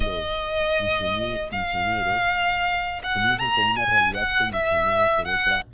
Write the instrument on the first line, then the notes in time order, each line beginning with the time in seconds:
violin
0.00 D#5
1.51 F5
3.03 F#5
3.39 A#5
3.75 G#5
4.14 F#5
4.52 E5
5.25 F#5